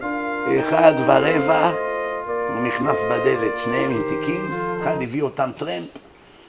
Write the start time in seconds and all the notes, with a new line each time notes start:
0.00 D4 F4 A#4 F5
0.56 D#4 G5
1.13 A3 C4 C5 F5
1.67 F4 D#5
2.25 A#3 A#4 D5
2.82 A3 C5 D#5
3.34 A#3 A#4 D5
3.89 D#3 G4 C5
4.49 F3 F4 A4
4.80 D#4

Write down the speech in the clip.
אחד ורבע, הוא נכנס בדלת, שניהם עם תיקים, אחד הביא אותם טרמפ,